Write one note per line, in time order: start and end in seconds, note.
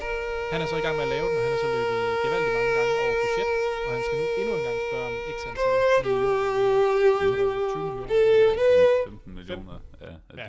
0.00 5.55 A#4
5.56 6.03 C5
6.03 8.04 G4
8.08 8.56 A4
8.56 9.07 B4